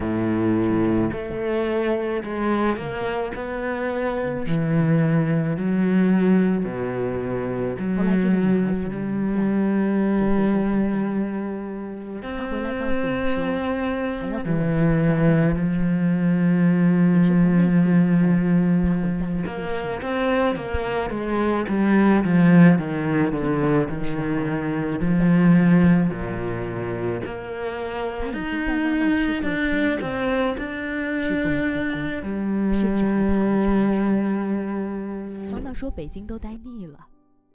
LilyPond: \new Staff \with { instrumentName = "cello" } { \time 4/4 \tempo 4 = 54 a,4 a4 gis8 ais8 b4 | e4 fis4 b,4 fis4 | g2. c'4~ | c'4 e4 f2~ |
f4. ais8 c'8 ais8 gis8 g8 | f8 dis8 d8 dis4 f4 ais,8~ | ais,8 ais4 dis'4 d'8 c'8 d'8~ | d'4 g2. | }